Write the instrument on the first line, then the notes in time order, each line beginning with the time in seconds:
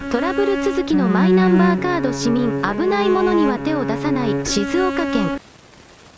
cello
0.00 C#4
0.91 F#3
1.77 C#3
2.72 G#3
3.56 C#3
4.48 C#4